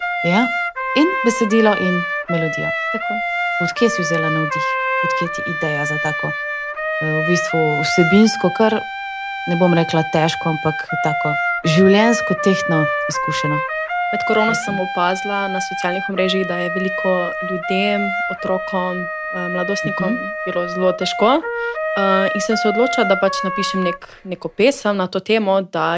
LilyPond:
\new Staff \with { instrumentName = "trumpet" } { \time 4/4 \tempo 4 = 80 f''4 c''4 d''4 e''4 | f''4 d''4 c''4 d''4~ | d''4 dis''4 f''4 g''4~ | g''2~ g''8 f''4 dis''8~ |
dis''8 d''4 c''8. dis''16 f''4 g''8~ | g''4. dis''2 f''8~ | f''8 dis''2.~ dis''8 | f''8 ais'8 dis''4 f''4 cis''4 | }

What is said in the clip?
ja. In besedilo, in melodijo. Tako. Odkje si vzela navdih, odkje ti ideja za tako, eh, v bistvu vsebinsko, kar ne bom rekla težko, ampak tako življensko, tehtno izkušeno. Med korono sem opazila na socialnih omrežjih, da je veliko ljudem, otrokom, eh, mladostnikom uh Mhm. -huh. bilo zelo težko. Uh, in sem se odločila, da pač napišem nek, neko pesem na to temo, da